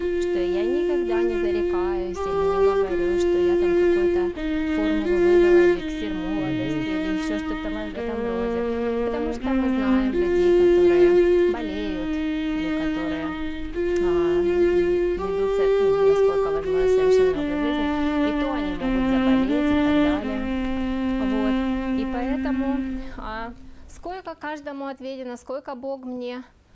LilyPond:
\new Staff \with { instrumentName = "viola" } { \time 4/4 \tempo 4 = 83 f'2. g'4 | f'2 dis'4 f'4 | dis'2. ais4~ | ais4 c'4 f'2 |
dis'2. f'4~ | f'4 g'2 fis'4 | d'2 c'4 d'4 | c'1 | }